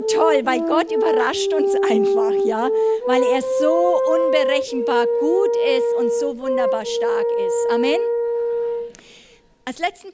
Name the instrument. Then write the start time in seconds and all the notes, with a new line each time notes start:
horn
0.00 A4
0.44 E4
0.86 A4
1.29 G4
2.58 A4
3.00 B4
3.39 C5
4.67 A#4
6.39 C5
6.82 A#4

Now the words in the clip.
toll, weil Gott überrascht uns einfach, ja, weil er so unberechenbar gut ist und so wunderbar stark ist. Amen. Als letzten